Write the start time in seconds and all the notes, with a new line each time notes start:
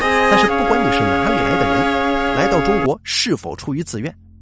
0.00 C4 G#4 D#5 G#5
0.47 C#4 C#5 F5